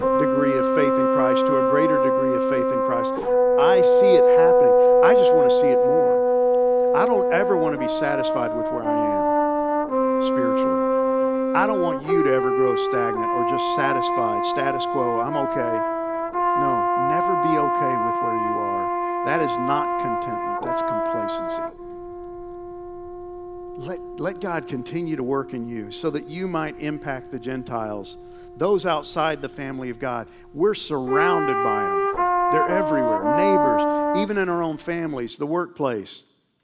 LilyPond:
\new Staff \with { instrumentName = "trombone" } { \time 4/4 \tempo 4 = 56 c'2. b4~ | b2.~ b16 dis'8.~ | dis'16 d'4 c'2 g'8.~ | g'16 f'2 e'4 f'8.~ |
f'2.~ f'16 e'8.~ | e'16 f'2.~ f'8.~ | f'1~ | f'4 g'4 f'8 dis'8 d'4 | }